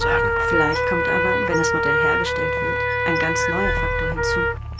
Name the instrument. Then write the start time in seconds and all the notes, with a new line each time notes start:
trumpet
0.00 A#4
0.74 B4
1.50 A#4
2.25 B4
4.16 A#4